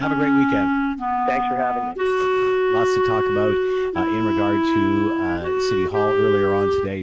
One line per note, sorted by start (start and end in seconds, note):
0.00 0.98 C#4
0.98 1.96 B3
1.96 3.92 F#4
3.92 5.40 E4
5.41 5.90 F#4
5.92 6.88 G4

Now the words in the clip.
Have a great weekend. Thanks for having me. Lots to talk about uh, in regard to uh, City Hall earlier on today,